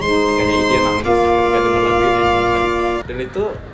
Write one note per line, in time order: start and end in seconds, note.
0.00 1.00 G#3
0.00 1.01 D#4
0.00 1.02 C5
0.00 1.01 C6
1.01 3.02 A#3
1.01 3.01 F4
1.01 3.02 D5
1.01 3.02 F5